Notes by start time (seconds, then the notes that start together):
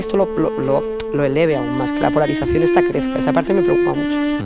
0.00 A3
1.49 D4
2.22 D#4
2.44 F4
2.93 C4
3.46 F4
3.94 D4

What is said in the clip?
esto lo, lo, lo, eleve aún más, que la polarización esta crezca, esa parte me preocupa mucho.